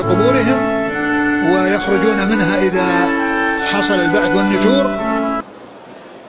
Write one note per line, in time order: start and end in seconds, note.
0.00 0.45 A2
0.00 0.93 C#4
0.00 0.45 E4
0.00 0.45 A4
0.45 0.88 A3
0.45 1.79 A4
0.45 0.90 E5
0.88 1.78 D4
0.88 1.83 D4
0.88 2.73 F#5
1.79 2.28 A#3
1.79 2.26 C#4
1.79 2.24 C#5
2.26 2.71 B3
2.26 2.71 D4
2.26 2.72 B4
2.71 3.61 C#4
2.71 3.61 E4
2.71 4.07 A4
2.71 3.18 A5
3.18 3.58 G5
3.58 4.06 D4
3.58 4.97 D4
3.58 4.49 F#5
4.06 4.51 B3
4.06 4.98 B4
4.52 4.98 G3
4.52 5.41 E5
4.98 5.41 A3
4.98 5.41 C#4
4.98 5.20 A4
5.21 5.41 E4